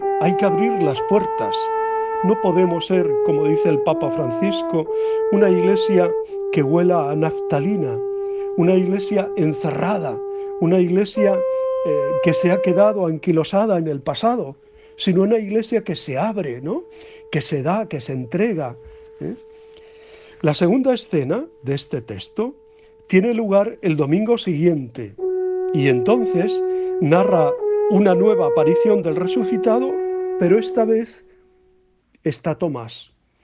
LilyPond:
\new Staff \with { instrumentName = "horn" } { \time 4/4 \tempo 4 = 62 g'4 a'2 gis'4 | e'4 a'4. g'4.~ | g'2.~ g'8 c''8~ | c''4. a'2~ a'8~ |
a'1~ | a'1~ | a'2 fis'2 | b'8 gis'8 ais'4 fis'2 | }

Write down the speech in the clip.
hay que abrir las puertas. No podemos ser, como dice el Papa Francisco, una iglesia que huela a naftalina, una iglesia encerrada, una iglesia eh, que se ha quedado anquilosada en el pasado, sino una iglesia que se abre, ¿no? que se da, que se entrega. ¿eh? La segunda escena de este texto tiene lugar el domingo siguiente y entonces narra una nueva aparición del resucitado pero esta vez está Tomás,